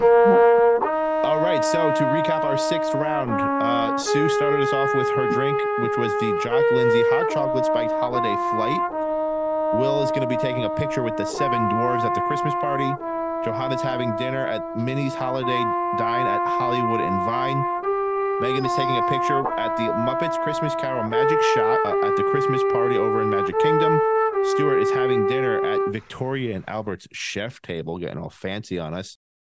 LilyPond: \new Staff \with { instrumentName = "trombone" } { \time 4/4 \tempo 4 = 74 ais4 dis'2. | cis'4 gis'2. | ais'4 dis'4 f'4 dis'4~ | dis'2 f'2 |
e'2. f'4~ | f'2 g'4 f'4 | e'2 a'4 g'4~ | g'4 a'4 g'2 | }